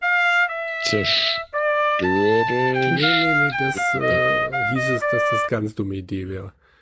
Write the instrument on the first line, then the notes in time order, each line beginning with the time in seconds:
trumpet
0.01 F5
0.48 E5
1.52 D5
2.02 A5
2.74 G5
3.01 F5
3.51 G5
3.76 F5
4.00 D#5
4.52 F5
4.75 D#5
5.00 D5